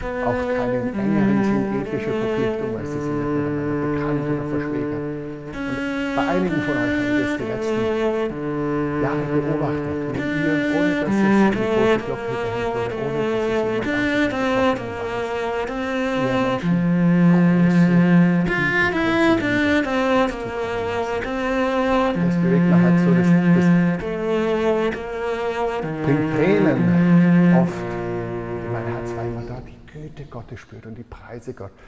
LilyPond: \new Staff \with { instrumentName = "cello" } { \time 4/4 \tempo 4 = 65 b4 g4 a4 d4~ | d2 cis'4 d'4 | a4 d2 d'4 | g8 a8 ais4 a4 d'8 c'8 |
ais4 c'4 f2 | f'8 e'8 d'8 c'8 ais4 c'4 | f2 a4 ais4 | dis4 f4 ais,2 | }